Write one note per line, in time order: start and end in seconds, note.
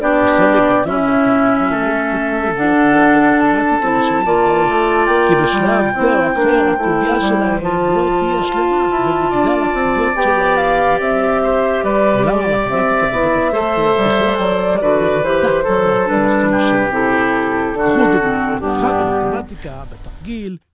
0.00 0.84 B3
0.00 0.85 D4
0.00 0.86 G4
0.00 0.84 D5
0.84 1.69 C#4
0.84 2.54 C#4
0.84 1.71 E4
0.84 2.53 E5
1.69 2.54 A3
1.69 4.25 A4
2.54 3.82 D4
2.54 3.80 D4
2.54 3.39 F#5
3.39 5.06 A5
3.80 4.23 C4
3.80 4.24 E4
4.25 4.67 A#3
4.25 5.94 F4
4.25 5.93 D5
4.68 5.07 A3
5.06 5.49 A#3
5.06 7.59 G5
5.51 5.93 G3
5.93 6.35 C4
5.93 6.35 E4
5.93 9.30 C5
6.35 6.77 A#3
6.35 6.77 D4
6.77 7.19 A3
6.77 7.61 E4
7.20 7.60 G3
7.60 8.45 F3
7.60 10.14 F4
7.60 10.15 A5
8.46 8.88 F4
8.90 9.32 E4
9.30 9.73 D4
9.30 11.41 D5
9.73 10.14 C4
10.14 10.99 B3
10.14 13.11 G4
10.14 10.56 G5
10.56 10.98 F5
10.99 11.83 C4
10.99 11.83 E5
11.43 11.84 C5
11.83 12.67 G3
11.83 12.26 B4
11.83 12.68 D5
12.26 13.52 D5
12.68 13.11 C4
12.68 14.37 E5
13.11 13.53 B3
13.11 13.51 E4
13.51 13.96 A3
13.51 14.78 A4
13.51 14.79 C5
13.96 14.38 G3
14.38 14.80 F#3
14.38 15.23 D5
14.80 15.22 D3
14.80 15.22 F#4
14.80 15.64 B4
15.22 15.64 E3
15.22 15.64 G4
15.22 16.07 C5
15.64 16.09 F#3
15.64 16.48 A4
15.64 16.05 A4
16.05 16.89 G3
16.05 16.89 D4
16.05 16.92 B4
16.51 17.78 G4
16.89 17.73 C3
16.89 17.75 E4
16.89 18.58 A4
17.73 18.57 D3
17.73 18.19 D4
17.73 18.60 F#4
18.19 18.62 C4
18.58 19.45 G2
18.58 19.46 B3
18.58 19.44 D4
18.58 19.43 G4